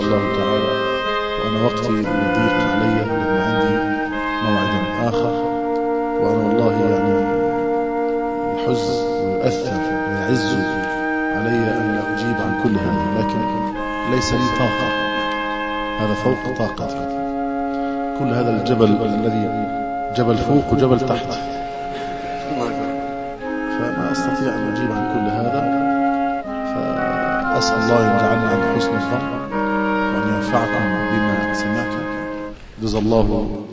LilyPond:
<<
  \new Staff \with { instrumentName = "flute" } { \time 4/4 \tempo 4 = 59 dis''2 f''4 g''4 | gis''4 f''2.~ | f''4. g''2~ g''8~ | g''8 ais''4 gis''2~ gis''8~ |
gis''8 f''2.~ f''8~ | f''2. gis''4~ | gis''8 fis''8 f''4 dis''4 f''4 | cis''2 c''2 | }
  \new Staff \with { instrumentName = "oboe" } { \time 4/4 c''2 b'4 ais'4 | c''4 ais'2.~ | ais'1~ | ais'4. c''2~ c''8~ |
c''8 gis'2.~ gis'8~ | gis'1~ | gis'2~ gis'8 fis'8 f'4~ | f'4 ais'4 gis'2 | }
  \new Staff \with { instrumentName = "clarinet" } { \time 4/4 g'4 gis'4 d'4 dis'4~ | dis'4 d'2.~ | d'4. dis'2~ dis'8~ | dis'1~ |
dis'8 cis'2.~ cis'8~ | cis'2. dis'8 cis'8 | dis'4 cis'4 c'2 | cis'4 dis'2. | }
  \new Staff \with { instrumentName = "bassoon" } { \time 4/4 c'4 gis4 f4 dis4 | gis4 ais2.~ | ais4. dis'2~ dis'8~ | dis'8 g4 gis2~ gis8~ |
gis8 cis'2 cis4.~ | cis2 cis'4 c'4~ | c'4 cis'4 gis4 a4 | ais8 gis8 g4 gis2 | }
>>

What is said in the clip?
الله تعالى. وأنا وقتي يضيق علي لأن عندي موعدا آخر. وأنا والله يعني يحز ويؤثر ويعز علي أن لا أجيب عن كل هذا. لكن ليس لي طاقة. هذا فوق طاقتي. كل هذا الجبل الذي جبل فوق وجبل تحت. فما أستطيع أن أجيب عن كل هذا. فأسأل الله أن يجعلنا عند حسن الظن وأن ينفعكم بما سمعتم. جزا الله